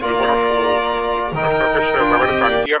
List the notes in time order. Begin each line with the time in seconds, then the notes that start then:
0.00 A#3 F4 D5 A#5
1.32 D#3 D#4 A#4 G5
1.77 D#4
1.98 D4 F4
2.20 C4 G4 D#5
2.44 A#3 D5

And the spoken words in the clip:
muy bueno su, su sustituto. Creo que es eh, Roberto Antier,